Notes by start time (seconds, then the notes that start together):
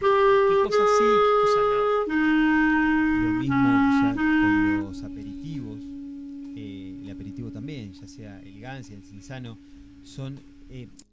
0.01 G4
0.69 G#4
2.07 D#4
3.47 C#4
4.14 D#4
4.83 C#4